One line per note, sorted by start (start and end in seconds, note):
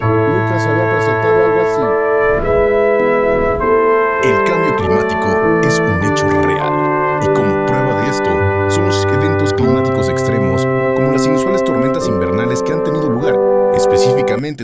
0.00 1.19 A2
0.00 4.80 E4
0.00 2.40 A4
0.00 1.78 C#5
1.19 2.39 A3
1.81 2.41 D5
2.41 3.61 G#3
2.41 3.59 B4
2.41 3.59 E5
3.59 4.19 A3
3.59 5.99 A4
3.59 4.79 C5
4.19 4.79 G3
4.79 5.40 F#3
4.79 5.99 A3
4.79 6.59 D5
5.42 5.99 E3
5.99 7.19 D3
5.99 9.59 D4
5.99 6.60 G4
6.60 7.20 F#4
6.60 7.19 C5
7.19 8.38 G3
7.19 12.00 G4
7.19 9.59 B4
8.38 9.58 G2
9.58 10.78 C3
9.58 13.18 C4
9.58 11.99 E5
10.78 11.98 C4
11.99 13.19 F#3
11.99 13.21 A4
11.99 14.39 D5
13.18 14.39 G3
13.18 14.38 B3
13.18 14.39 G4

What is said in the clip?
nunca se había presentado algo así. El cambio climático es un hecho real, y como prueba de esto, son los eventos climáticos extremos, como las inusuales tormentas invernales que han tenido lugar, específicamente